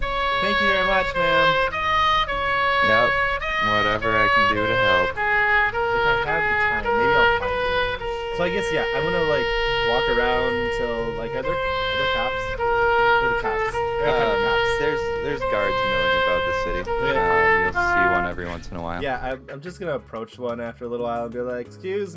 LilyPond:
\new Staff \with { instrumentName = "oboe" } { \time 4/4 \tempo 4 = 105 cis''2 c''4 dis''4 | cis''2 dis''4 cis''4 | c''4 gis'4 ais'4 gis'4 | ais'4 b'4 ais'2~ |
ais'1 | c''2 ais'4. a'8 | ais'2. c''4~ | c''4. ais'8 a'4 f'4 | }